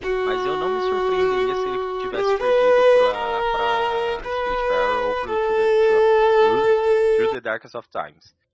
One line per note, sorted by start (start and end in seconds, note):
0.02 2.13 F#4
2.14 2.40 G4
2.40 3.13 B4
3.13 4.19 A#4
4.23 5.26 B4
5.26 7.35 A4